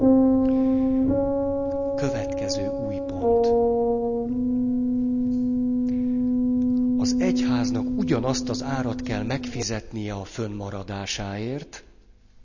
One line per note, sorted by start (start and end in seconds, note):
0.00 1.07 C4
1.07 3.21 C#4
3.21 4.28 A#3
4.28 9.62 B3